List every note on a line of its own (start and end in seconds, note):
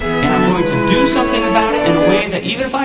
0.00 0.27 E3
0.00 0.56 B3
0.00 0.27 G#4
0.00 0.53 E5
0.27 0.55 F#3
0.27 0.54 A4
0.54 1.11 G#3
0.54 1.67 E4
0.54 1.38 B4
0.54 1.12 B4
1.13 1.68 A3
1.13 1.69 C#5
1.38 1.94 A4
1.67 2.22 B3
1.67 2.22 D4
1.67 2.22 D5
1.98 2.22 G#4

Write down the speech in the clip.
and I'm going to do something about it in a way that even if I